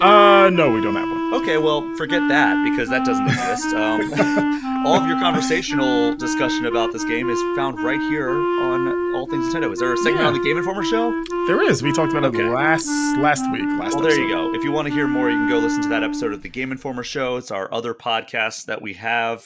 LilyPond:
\new Staff \with { instrumentName = "clarinet" } { \time 4/4 \tempo 4 = 117 f'4 e'2. | d'4. c'4 b8 dis'4 | d'4 c'2 d'4 | dis'4 f'8 dis'8 f'4 dis'4 |
f'2 e'4 f'4~ | f'4 e'4 f'4 e'4 | f'8 e'8 d'4 c'8 d'8 e'4~ | e'4 d'2. | }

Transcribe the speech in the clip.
Uh, no, we don't have one. Okay, well, forget that because that doesn't exist. Um, all of your conversational discussion about this game is found right here on All Things Nintendo. Is there a segment Yeah. on the Game Informer show? There is. We talked about Okay. it last last week. Last. Well, there you go. If you want to hear more, you can go listen to that episode of the Game Informer show. It's our other podcast that we have.